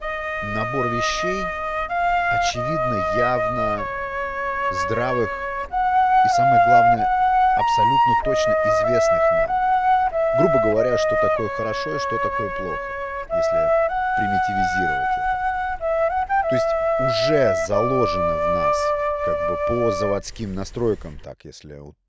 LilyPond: \new Staff \with { instrumentName = "flute" } { \time 4/4 \tempo 4 = 95 dis''2. f''4 | dis''2 cis''2~ | cis''4 fis''4 f''4 fis''4 | ais''4 dis''4 e''4 fis''4 |
e''4 dis''4 cis''2~ | cis''4 e''4 fis''2~ | fis''4 e''8 fis''16 g''16 e''2 | d''1 | }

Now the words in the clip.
набор вещей, очевидно, явно здравых и, самое главное, абсолютно точно известных нам. Грубо говоря, что такое хорошо и что такое плохо, если примитивизировать это. То есть уже заложено в нас, как бы по заводским настройкам, так если